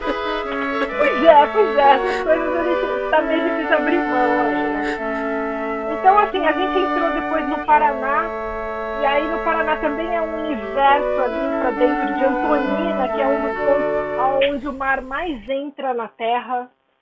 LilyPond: <<
  \new Staff \with { instrumentName = "flute" } { \time 4/4 \tempo 4 = 133 e''1 | fis''4 d''2 e''4 | fis''2. e''4~ | e''2 fis''2~ |
fis''4 e''2.~ | e''1 | d''4 e''4 fis''2 | e''2 d''2 | }
  \new Staff \with { instrumentName = "oboe" } { \time 4/4 b'4 cis''4 d''4 cis''4~ | cis''4 b'2 a'4~ | a'1~ | a'4 cis''4 d''2~ |
d''4 cis''2.~ | cis''1~ | cis''8 b'4 a'4. b'4~ | b'4 a'2. | }
  \new Staff \with { instrumentName = "clarinet" } { \time 4/4 gis'4. a'8 b'4 a'4 | fis'2 g'4 e'4 | d'2. cis'4~ | cis'4 a'2.~ |
a'1~ | a'2.~ a'8 g'8 | fis'4 e'4 d'2~ | d'4 cis'4 fis'2 | }
  \new Staff \with { instrumentName = "bassoon" } { \time 4/4 e'8 dis'8 cis'4 gis4 a4 | ais4 b2 cis'4 | d'4 d2 a4~ | a2 d'2~ |
d'4 a2.~ | a1 | b4 cis'4 d'8 cis'8 b8 a8 | g4 a4 d2 | }
>>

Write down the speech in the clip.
Pois é, pois é. Essas coisas a gente tá meio difícil abrir mão aí, né? Então, assim, a gente entrou depois no Paraná e aí no Paraná também é um universo ali para dentro de Antonina, que é um dos pontos onde o mar mais entra na Terra.